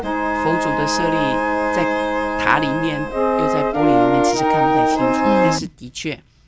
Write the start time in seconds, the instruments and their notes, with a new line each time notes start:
0.00 bassoon G#3, saxophone D#4, violin C5, flute G#5
3.10 bassoon C4, saxophone G#4, flute D#5
3.72 bassoon D4, saxophone F4, violin A#4, flute F5
4.32 bassoon D#4, saxophone D#4, flute G5
4.95 bassoon C4, violin C5, flute G#5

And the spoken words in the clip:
佛祖的舍利在塔里面，又在玻璃里面，其实看不太清楚。嗯、但是的确